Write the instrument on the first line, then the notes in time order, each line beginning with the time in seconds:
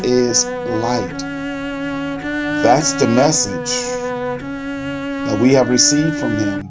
cello
0.00 B3
1.11 C#4
2.22 D4
2.81 C#4
3.30 B3
4.40 C#4
5.51 D4